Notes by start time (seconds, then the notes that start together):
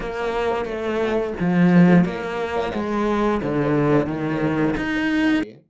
0.00 A#3
0.65 A3
1.40 F3
2.05 A#3
2.73 G#3
3.42 D3
4.06 D#3
4.76 D#4